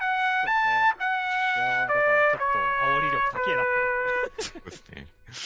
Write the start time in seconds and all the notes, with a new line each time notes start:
0.00 F#5
0.46 A5
0.99 F#5
1.88 D5
2.39 C#5
3.35 B4